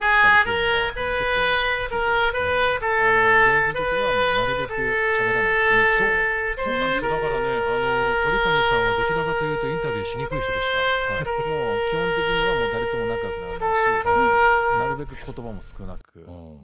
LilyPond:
\new Staff \with { instrumentName = "oboe" } { \time 4/4 \tempo 4 = 128 gis'4 ais'4 b'2 | ais'4 b'4 a'2 | b'2 a'2~ | a'2 c''4 ais'4~ |
ais'1~ | ais'2 c''2 | ais'1~ | ais'4 a'4 ais'2 | }